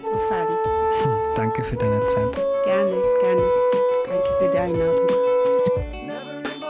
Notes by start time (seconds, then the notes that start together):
0.02 A4
1.75 B4
2.34 C#5
2.91 B4
4.07 C#5
4.67 B4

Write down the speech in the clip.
so sagen. Hm, danke für deine Zeit. Gerne, gerne. Danke für die Einladung.